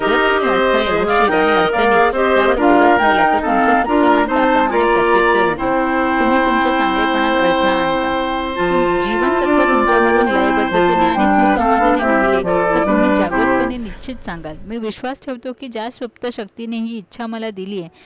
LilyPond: <<
  \new Staff \with { instrumentName = "flute" } { \time 4/4 \tempo 4 = 140 dis''2~ dis''8 f''8 g''4 | f''4 dis''4 f''4 g''4 | f''4 ais''4 a''4 ais''4~ | ais''4 g''2.~ |
g''1 | a''2. g''4~ | g''4 a''4 g''4 f''4 | e''4 d''2 c''4 | }
  \new Staff \with { instrumentName = "oboe" } { \time 4/4 ais'4 c''4. d''8 dis''4 | d''4 c''4 ais'2 | a'4 ais'4 c''4 d''4~ | d''4 c''2.~ |
c''1~ | c''2 d''2 | c''2~ c''8 b'8 a'4 | g'4 a'4 b'4 g'4 | }
  \new Staff \with { instrumentName = "clarinet" } { \time 4/4 g'2 gis'4 ais'4~ | ais'8 gis'8 g'4 f'4 dis'4 | c'4 f'4 dis'4 f'4~ | f'4 e'2.~ |
e'1 | f'1 | e'4 f'8 e'8 d'4 c'8 d'8 | e'8 g'8 f'8 e'8 d'4 e'4 | }
  \new Staff \with { instrumentName = "bassoon" } { \time 4/4 dis'4 c'4 gis4 dis'4 | ais4 c'4 d'4 dis'4~ | dis'4 d'4 c'4 ais4~ | ais4 c'2.~ |
c'1 | f4 f'8 e'8 d'8 c'8 ais4 | c'4 f4 g4 a8 b8 | c'4 f4 g4 c4 | }
>>